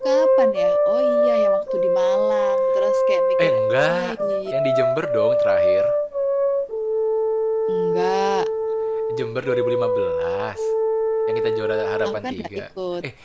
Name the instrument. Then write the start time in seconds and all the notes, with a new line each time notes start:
horn
0.00 C5
0.54 D5
1.67 C5
4.17 D5
4.45 E5
5.02 D5
6.11 C#5
6.69 A4
9.43 B4
10.54 A4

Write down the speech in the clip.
kapan ya? Oh iya yang waktu di Malang. Terus kayak Eh, mikir, enggak. ah iya, Yang di Jember dong terakhir. enggak, Jember 2015. Yang kita juara harapan kan 3. ikut. Eh,